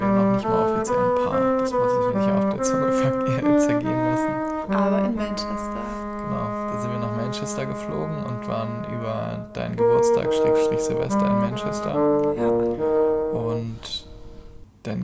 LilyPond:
\new Staff \with { instrumentName = "bassoon" } { \time 4/4 \tempo 4 = 141 g4 a4 b4 c'4 | b4 g4 c'2 | d'4 dis'2 g4 | gis1~ |
gis1~ | gis2. ais4 | dis2 g4 gis4 | d4 ais,4 dis2 | }